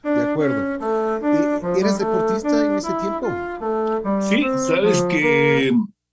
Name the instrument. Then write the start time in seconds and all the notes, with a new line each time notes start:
bassoon
0.04 D4
0.38 C#4
0.80 A3
1.20 D4
1.62 F3
1.80 G3
1.99 A3
2.43 D4
2.82 E4
3.22 F4
3.60 A3
4.04 G3
4.40 C4
4.82 F3
5.21 A#3